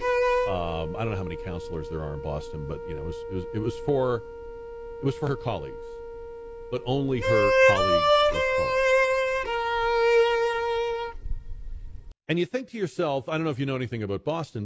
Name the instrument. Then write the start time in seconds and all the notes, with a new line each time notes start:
violin
0.00 B4
0.55 A#4
7.21 C5
7.75 D5
8.33 C5
9.45 A#4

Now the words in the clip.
Um, I don't know how many counselors there are in Boston, but you know, it was, it was, it was for, it was for her colleagues, but only her colleagues of color. And you think to yourself, I don't know if you know anything about Boston.